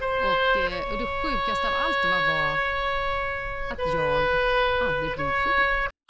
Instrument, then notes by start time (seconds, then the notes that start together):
oboe
0.00 C5
0.70 C#5
3.78 B4
5.17 C#5